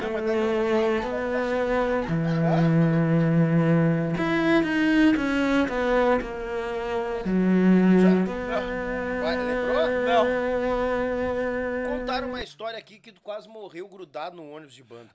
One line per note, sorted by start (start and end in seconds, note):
0.00 1.02 A3
1.02 2.05 B3
2.08 4.15 E3
4.17 4.63 E4
4.63 5.14 D#4
5.16 5.68 C#4
5.68 6.20 B3
6.21 7.24 A#3
7.25 8.26 F#3
8.26 12.40 B3